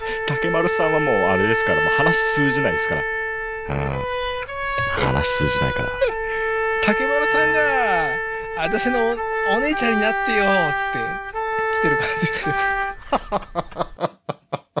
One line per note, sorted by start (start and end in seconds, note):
0.00 3.91 A4
3.91 4.45 B4
4.47 4.99 C#5
4.99 6.07 B4
6.08 8.62 A4
8.62 9.15 G4
9.15 9.70 A4
9.71 11.33 G4
11.33 12.41 A4
12.41 12.95 G4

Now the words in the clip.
竹丸さんはもうあれですから、もう話通じないですから。うん。話通じないから。竹丸さんが、私のおお姉ちゃんになってよって来てる感じですよ。